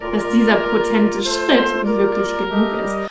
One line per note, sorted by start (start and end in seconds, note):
0.00 0.62 A#2
0.00 2.48 F4
0.00 1.21 A#4
0.00 1.22 D5
0.63 1.24 A#3
1.24 1.86 A3
1.24 1.83 C5
1.24 1.85 C5
1.83 2.48 A#3
1.83 3.08 A#4
1.83 2.45 D5
2.48 2.79 A3
2.48 3.08 G4
2.48 3.08 D#5
2.79 3.08 G3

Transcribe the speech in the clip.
dass dieser potente Schritt wirklich genug ist.